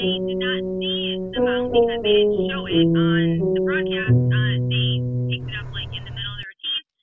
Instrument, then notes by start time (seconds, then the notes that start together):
tuba
0.00 F#3
1.35 B3
1.72 A#3
2.03 G#3
2.35 F#3
2.71 E3
3.38 F#3
4.07 B2